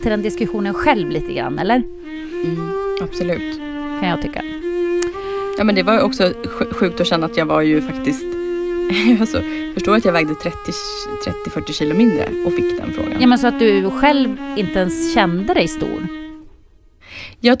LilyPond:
\new Staff \with { instrumentName = "viola" } { \time 4/4 \tempo 4 = 117 f'1 | dis'8 f'8 g'4 f'8 dis'8 d'4~ | d'8 dis'8 f'4 g'4 c'4 | ais2. c'4 |
f'2 dis'4 f'8 g'8 | gis'2. a'4 | f'4 dis'4 cis'4 c'4 | cis'8 dis'8 e'4 dis'2 | }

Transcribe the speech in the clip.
till den diskussionen själv lite grann, eller? Mm, absolut. Kan jag tycka. Ja, men det var också sj- sjukt att känna att jag var ju faktiskt... Alltså, förstår att jag vägde 30 30-40 kilo mindre och fick den frågan. Ja, men så att du själv inte ens kände dig stor. Jag